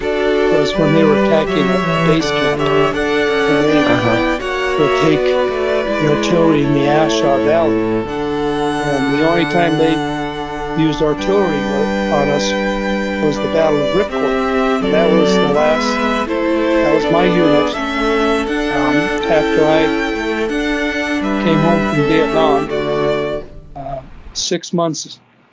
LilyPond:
<<
  \new Staff \with { instrumentName = "violin" } { \time 4/4 \tempo 4 = 82 d''2 e''4 fis''8 e''8 | fis''4 g''4 fis''8 e''8 d''4~ | d''4 cis''2 fis''4~ | fis''2.~ fis''16 g''8.~ |
g''2~ g''16 d''4 e''8.~ | e''16 d''4 e''4 c''4 d''8.~ | d''16 e''4 fis''4 g''4.~ g''16 | fis''4 e''2 d''4 | }
  \new Staff \with { instrumentName = "violin" } { \time 4/4 a'4 b'4 cis''4 d''8 cis''8 | d''2 cis''4 b'4~ | b'4 a'2.~ | a'2.~ a'16 b'8.~ |
b'2.~ b'16 g'8.~ | g'16 a'4 b'4 a'4. gis'16~ | gis'16 a'2.~ a'8.~ | a'4 b'4 a'8 g'8 fis'4 | }
  \new Staff \with { instrumentName = "viola" } { \time 4/4 fis'4 g'2 a'8 g'8 | a'4 d'8 e'8 fis'2 | e'2. d'4~ | d'1~ |
d'2.~ d'16 c'8.~ | c'4~ c'16 b4 e'4 d'8.~ | d'16 cis'4 d'4 e'4.~ e'16 | d'2 cis'4 a4 | }
  \new Staff \with { instrumentName = "cello" } { \time 4/4 d'4 g4 fis8 e8 d4 | d'8 cis'8 b4 ais4 b8 a8 | gis4 a4 a,4 d4~ | d2.~ d16 g8.~ |
g2.~ g16 c'8.~ | c'16 fis4 gis4 a4 b8.~ | b16 a4 d'4 cis'4~ cis'16 a8 | d'4 g4 a4 d4 | }
>>